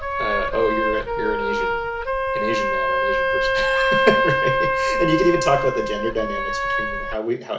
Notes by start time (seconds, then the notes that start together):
0.00 C#5
0.51 C5
1.05 A#4
2.05 C5
6.15 C#5